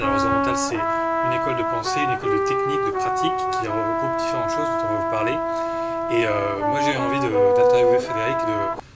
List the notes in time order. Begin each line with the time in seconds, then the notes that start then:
0.00 C#4
0.74 E4
1.84 F#4
2.21 G4
2.93 F#4
3.66 E4
6.58 D4
6.96 C#4
7.30 B3
8.04 E4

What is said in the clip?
Alors le zéro mental c'est une école de pensée, une école de technique, de pratique qui regroupe différentes choses dont on va vous parler. Et moi j'ai envie d'interviewer Frédéric, de,